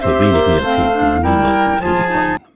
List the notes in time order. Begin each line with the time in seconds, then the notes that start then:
0.00 C4 G4 C5 E5
0.32 A#3
0.61 A3 C4 F5
0.92 D4
1.21 G3 E4 A#4 G5
1.79 F3 F4 G#4 A5
2.07 D#4